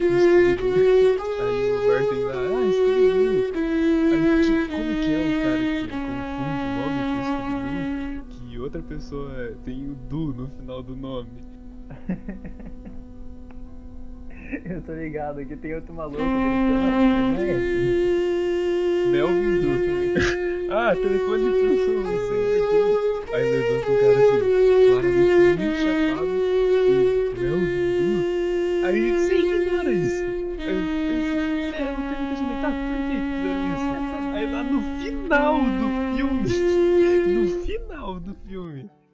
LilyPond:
\new Staff \with { instrumentName = "viola" } { \time 4/4 \tempo 4 = 51 f'8 fis'8 gis'4 fis'4 e'4 | dis'4 cis'2 b4~ | b1~ | b4.~ b16 c'4 f'4~ f'16~ |
f'4.~ f'16 fis'4 gis'4 ais'16~ | ais'16 gis'8 fis'8 f'8 dis'8 fis'4 f'8.~ | f'2 dis'4 cis'4~ | cis'2 c'4 f'4 | }